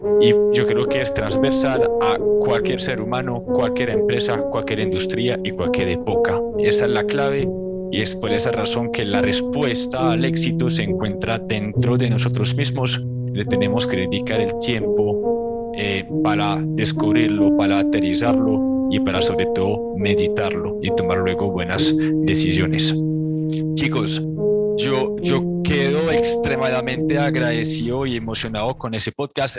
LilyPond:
\new Staff \with { instrumentName = "tuba" } { \time 4/4 \tempo 4 = 69 gis4 cis'8 c'8 ais8 gis8 fis4 | b8 gis8 cis'8 fis4 b8 ais8 gis8~ | gis8 fis4 ais4 b4 e8~ | e8 fis4 b,2 b8~ |
b8 ais8 gis8 ais4 dis4 dis'8 | d'4 c'4 ais4 gis4 | ais4 dis2. | gis4 f4 ais4 dis4 | }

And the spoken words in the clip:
Y yo creo que es transversal a cualquier ser humano, cualquier empresa, cualquier industria y cualquier época. Esa es la clave y es por esa razón que la respuesta al éxito se encuentra dentro de nosotros mismos. Le tenemos que dedicar el tiempo eh, para descubrirlo, para aterrizarlo y para sobre todo meditarlo y tomar luego buenas decisiones. Chicos, yo, yo quedo extremadamente agradecido y emocionado con ese podcast.